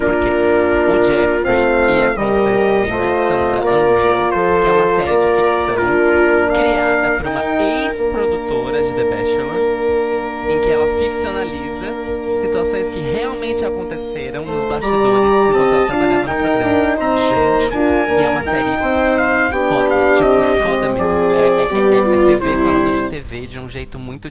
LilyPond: <<
  \new Staff \with { instrumentName = "trumpet" } { \time 4/4 \tempo 4 = 83 ais'2 f''4 dis''4~ | dis''4 d''4 c''4 d''4 | ais'4 f''4 g''4 f''4~ | f''1~ |
f''1~ | f''8 ais''4 a''4 g''4 ais''8~ | ais''8 gis''4 g''4 f''8 g''8 f''8 | dis''4 d''2 c''4 | }
  \new Staff \with { instrumentName = "viola" } { \time 4/4 f'2. ais'4 | c''4 ais'4 a'4 ais'4 | f'4 ais'2.~ | ais'1~ |
ais'1 | c''8 d''4 dis''8 f''8 ais'4 c''8~ | c''8 ais'4. c''4 g'4~ | g'4 gis'4 g'8 f'8 e'4 | }
  \new Staff \with { instrumentName = "horn" } { \time 4/4 d'2 c'4 g'4 | f'1 | d'2 dis'4 d'4~ | d'1~ |
d'1~ | d'8 g'4. f'8 dis'4.~ | dis'8 f'8 d'8 dis'4. d'4~ | d'8 c'4. b4 g4 | }
  \new Staff \with { instrumentName = "bassoon" } { \time 4/4 ais2 a4 g4 | a4 ais4 f4 ais4~ | ais2 dis'4 ais4~ | ais1~ |
ais1 | a8 g4 c'8 d'8 dis'8 d'8 c'8 | ais8 d'8 ais8 dis'8 c'4 b4 | c'8 gis8 f4 g4 c4 | }
>>